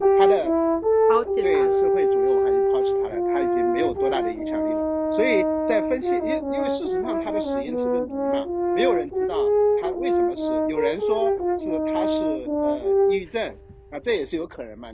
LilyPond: \new Staff \with { instrumentName = "horn" } { \time 4/4 \tempo 4 = 145 g'4 e'4 a'4 g'4~ | g'2.~ g'8 f'8~ | f'4. g'8 f'8 dis'4.~ | dis'2~ dis'8 f'8 dis'8 cis'8~ |
cis'8 fis'8 e'8 dis'8 cis'8 b4 cis'8~ | cis'8 f'4. fis'8 gis'4~ gis'16 fis'16 | f'4 dis'4 ais'8 gis'8 g'8 f'8 | dis'2 d'4 g'4 | }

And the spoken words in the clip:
他的对社会主流文化已经抛弃他了，他已经没有多大的影响力了。所以在分析，因因为事实上他的死因是个谜嘛，没有人知道。他为什么死？有人说是他是呃抑郁症啊，这也是有可能嘛。